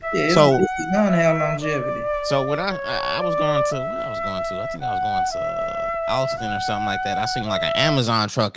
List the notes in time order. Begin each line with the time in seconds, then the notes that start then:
0.01 E5
0.50 F#5
1.06 E5
1.60 D5
2.68 C#5
3.20 D5
3.71 E5
4.79 F#5
5.30 E5
6.37 F#5
7.45 E5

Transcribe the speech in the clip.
Yeah, it's, so to have longevity. So when I I was going to where I was going to, I think I was going to Austin or something like that. I seen like an Amazon truck.